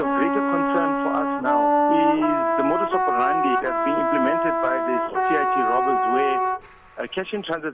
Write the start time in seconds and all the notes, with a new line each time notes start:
0.00 C#4
1.44 D4
2.20 E4
2.90 F#4
3.65 E4
5.14 F#4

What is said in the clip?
of greater concern for us now is the modus operandi that's being implemented by the CIT robbers where uh, cash in transit